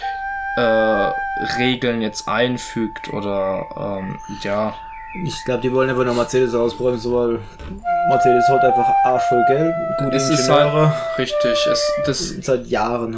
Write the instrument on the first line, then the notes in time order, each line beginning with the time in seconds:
flute
0.00 G5
1.72 A5
7.83 F5
8.67 G5
9.13 F5
9.53 E5
11.28 D5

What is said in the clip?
äh, Regeln jetzt einfügt oder ähm, ja, Ich glaube, die wollen einfach noch Mercedes ausbremsen, weil Mercedes hat einfach arschvoll Geld, gute es ist Ingenieure, halt richtig, es das seit Jahren